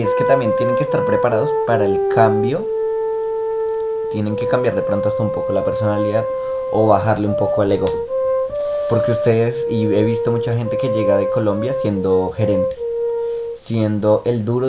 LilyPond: \new Staff \with { instrumentName = "horn" } { \time 4/4 \tempo 4 = 141 b'4 c''4 b'4 a'4 | g'2 a'2~ | a'2 b'4 c''4~ | c''1~ |
c''4 d''4 ais'4 c''4 | d''2 ais'2~ | ais'4 c''2 cis''8 c''8 | ais'4 c''4 ais'2 | }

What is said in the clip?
es que también tienen que estar preparados para el cambio. Tienen que cambiar de pronto hasta un poco la personalidad o bajarle un poco al ego. Porque ustedes, y he visto mucha gente que llega de Colombia siendo gerente, siendo el duro